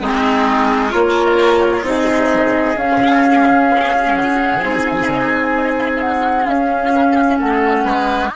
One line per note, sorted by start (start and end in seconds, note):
0.00 0.92 G#3
0.00 0.89 C4
0.00 0.92 D#4
0.00 0.92 G#4
0.89 1.82 A#3
0.89 1.81 F4
0.89 1.84 A#4
0.89 1.85 C#5
1.82 2.74 C4
1.82 2.75 D#4
1.82 7.37 G#4
1.82 2.77 D#5
2.75 4.60 C#4
2.75 4.15 F5
4.15 4.60 F#5
4.60 6.46 C4
4.60 6.43 D#4
4.60 5.99 G#5
5.99 6.45 F#5
6.43 8.28 C#4
6.43 7.38 C#4
6.43 7.37 F5
7.37 7.84 A3
7.37 7.83 A4
7.37 8.30 F#5
7.84 8.30 G#3
7.84 8.30 B4